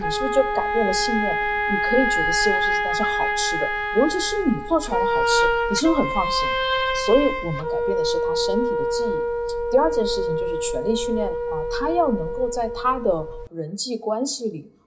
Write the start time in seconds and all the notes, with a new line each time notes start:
0.00 G#4
4.90 A#4
5.83 C5
7.62 A#4